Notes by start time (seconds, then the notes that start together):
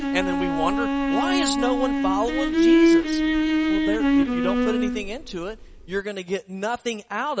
0.00 C#4
2.28 D#4
2.52 E4
3.03 D#4
3.99 C#4
4.26 B3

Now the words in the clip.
And then we wonder, why is no one following Jesus? Well, there, if you don't put anything into it, you're going to get nothing out